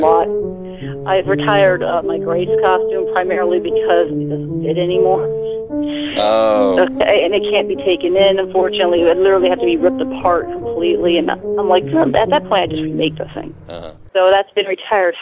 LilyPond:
\new Staff \with { instrumentName = "tuba" } { \time 4/4 \tempo 4 = 147 a8 gis8 fis4 cis4 d4 | b4 g4 a2 | gis4 a4 d4 e4 | a2 d'4 cis'4 |
c'4 cis'4 gis4 cis'4 | fis4 gis4 cis'4 c'8 ais8 | c'4 cis'8 f'8 ais8 gis8 fis4 | gis4 cis4 fis4 dis4 | }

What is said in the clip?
lot. I've retired uh, my Grace costume primarily because it doesn't fit anymore. Oh, Okay, and it can't be taken in. Unfortunately, it would literally have to be ripped apart completely. And I'm like, "Hmm, at that point, I just remake the thing. uh huh. So that's been retired.